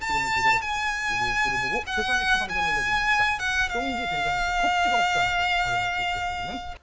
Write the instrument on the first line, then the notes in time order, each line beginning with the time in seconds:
violin
0.00 A5
0.61 G#5
1.86 F#5
2.49 G#5
3.39 F#5
3.68 F5